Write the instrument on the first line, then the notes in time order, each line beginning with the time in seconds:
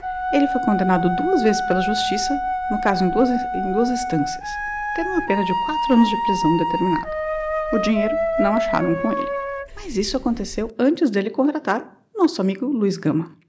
flute
0.00 F#5
4.40 G#5
5.27 A#5
7.03 D#5
7.92 E5
8.79 C#5